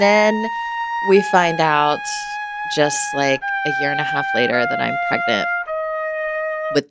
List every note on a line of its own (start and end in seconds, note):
0.00 1.13 A#5
1.13 3.40 G#5
3.41 4.52 G5
4.52 5.65 F5
5.66 6.79 D#5